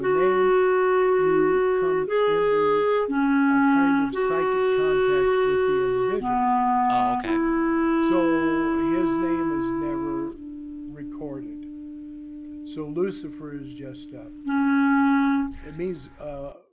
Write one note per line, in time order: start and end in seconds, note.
0.00 2.06 F#4
2.06 3.08 G#4
3.08 4.11 C#4
4.12 6.19 F#4
6.19 7.23 B3
7.23 10.33 E4
10.33 14.45 D4
14.45 15.48 C#4